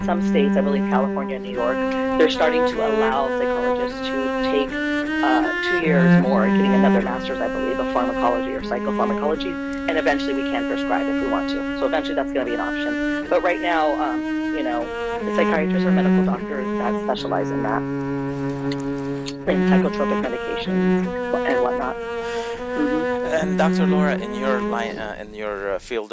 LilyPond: \new Staff \with { instrumentName = "cello" } { \time 4/4 \tempo 4 = 77 g2 c'4 b8 a8 | b4 c'4 d'8 dis'8 f'8 f8 | g4 c'2 gis4 | cis'1 |
d'4 dis'2 ais8 gis8 | fis4 gis4 cis2~ | cis4 fis8 gis8 ais8 fis8 b4 | ais4 b4 fis4 gis4 | }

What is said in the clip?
some states, I believe California and New York, they're starting to allow psychologists to take uh, two years more, getting another master's, I believe, of pharmacology or psychopharmacology, and eventually we can prescribe if we want to. So eventually that's going to be an option. But right now, um, you know, the psychiatrists or medical doctors that specialize in that, in psychotropic medications and whatnot. Mm-hmm. And Dr. Laura, in your line, uh, in your uh, field